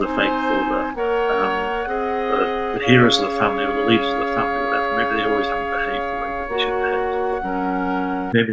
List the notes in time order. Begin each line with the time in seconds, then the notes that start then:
0.00 C4 D#4 C5 G#5
0.94 A#3 A#4 C#5 F#5
1.86 C4 G#4 D#5
2.79 C#4 C#5 F5
6.48 A#3 F#4 F#5
7.41 F#3 C#4 A#4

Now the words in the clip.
the faith or the um, the, the heroes of the family or the leaders of the family, whatever, maybe they always haven't behaved the way that they should behave. Maybe